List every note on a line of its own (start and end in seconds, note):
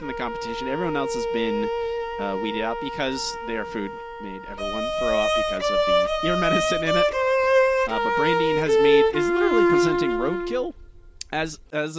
0.00 4.57 A#4
4.57 5.59 D#5
5.60 6.07 D5
6.07 6.83 D#5
6.86 7.11 D5
7.12 7.88 C5
7.89 8.65 A#4
8.66 9.13 A4
9.13 10.66 F4